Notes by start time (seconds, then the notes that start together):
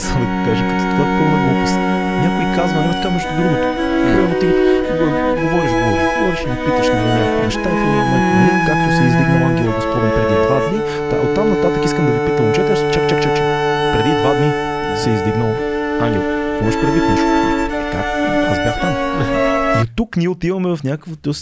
0.00 F#3 C#4 A#4 F#5
3.20 B3 D#4 B4
3.76 C#4 E4
4.29 D#4 F#4
4.82 B3 D#4
5.35 E4 G#5
6.43 B3 D#4 F#5
6.97 A3
7.52 G#3 E4 G#5
8.05 F#3
8.58 E3
9.65 A3 A4 C#5
10.71 D3 D4 F#5
15.57 D4
16.61 C#4 E4 A5
17.69 D4 F#5
18.78 A#3 C#4 C#5
19.33 E5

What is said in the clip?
сега да го кажа, като това е пълна глупост. Някой казва, няма така между другото. М. Примерно ти говориш, говориш, говориш и ни питаш нали, някакви неща и в един момент, нали, както се е издигнал ангела Господен преди два дни, та, оттам нататък искам да ви питам, момчета, аз чак, чак, чак, чак. Преди два дни Да. се е издигнал ангела. Какво имаш предвид, Мишо? Ти е как? Аз бях там. и от тук ние отиваме в някакво